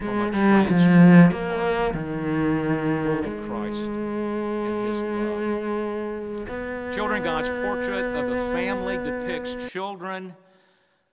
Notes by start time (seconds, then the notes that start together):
0.00 G#3
0.32 G3
0.69 F3
1.31 A#3
1.94 D#3
3.24 G#3
6.48 B3